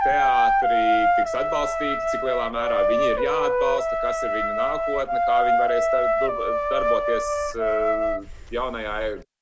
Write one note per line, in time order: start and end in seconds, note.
0.00 0.62 G5
0.62 1.24 F5
1.24 2.51 E5
2.54 3.16 D5
3.16 3.77 B4
3.77 5.04 E5
5.07 5.67 F5
5.67 6.27 E5
6.27 7.54 D5
7.58 8.21 E5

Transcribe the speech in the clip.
teātri tiks atbalstīti, cik lielā mērā viņi ir jāatbalsta, kas ir viņu nākotne, kā viņi varēs darboties jaunajā